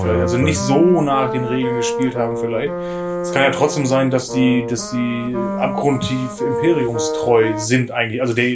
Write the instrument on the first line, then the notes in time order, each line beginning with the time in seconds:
bassoon
0.00 F3
0.53 G3
1.07 A3
1.60 A#3
2.12 A#2
2.65 F3
4.26 A#2
4.77 G#3
5.32 G3
5.86 G#3
6.37 A#3
6.91 D#3
7.40 D#4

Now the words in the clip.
Vielleicht. ja, also voll. nicht so nach den Regeln gespielt haben, vielleicht. Es kann ja trotzdem sein, dass die, dass die abgrundtief imperiumstreu sind eigentlich, also der,